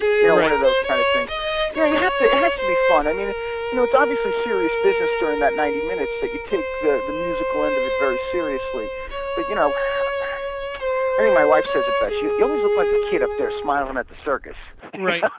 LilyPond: \new Staff \with { instrumentName = "violin" } { \time 4/4 \tempo 4 = 139 gis'4 ais'8 c''8 cis''4 dis''4 | cis''2 c''4 ais'4~ | ais'1~ | ais'2. c''4~ |
c''1~ | c''4 cis''2.~ | cis''4 c''2 cis''4 | gis'1 | }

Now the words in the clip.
You know, Right. one of those kind of things. You know, you have to. It has to be fun. I mean, you know, it's obviously serious business during that 90 minutes that you take the the musical end of it very seriously. But you know, I think my wife says it best. You, you always look like a kid up there smiling at the circus. Right.